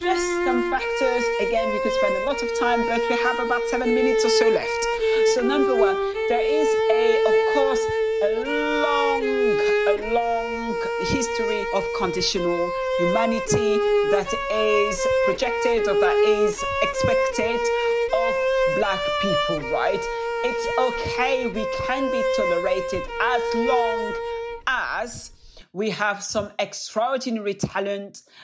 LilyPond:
\new Staff \with { instrumentName = "violin" } { \time 4/4 \tempo 4 = 78 f'4 ais'4 c''4 ais'4~ | ais'4 a'4 ais'8 a'8 g'4 | a'2. ais'4 | gis'4 ais'2. |
c''4. gis'4 cis''4 c''8 | ais'8 gis'4 cis''8 c''8 ais'4 c''8~ | c''8 d''4 ais'2~ ais'8 | c''2 ais'2 | }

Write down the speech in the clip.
Just some factors. Again, we could spend a lot of time, but we have about seven minutes or so left. So number one, there is a, of course, a long, a long history of conditional humanity that is projected or that is expected of black people, right? It's okay. We can be tolerated as long as we have some extraordinary talent.